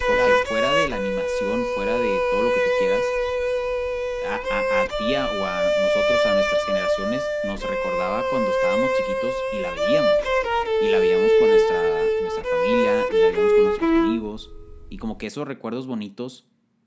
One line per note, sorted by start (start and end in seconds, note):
0.00 0.44 B4
0.45 0.89 C#5
0.90 4.44 B4
4.44 4.88 C5
4.90 7.56 D5
7.60 9.77 C5
9.77 10.21 D5
10.24 10.43 C5
10.43 10.65 A#4
10.65 12.43 A4
12.43 13.10 B4
13.11 13.33 A4
13.35 13.79 G#4
13.80 14.24 E4